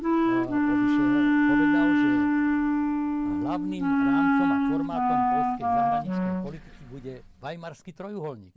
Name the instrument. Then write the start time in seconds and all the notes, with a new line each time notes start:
clarinet
0.00 E4
0.48 D4
3.77 C#4
4.89 B3
5.58 A#3
6.02 F#3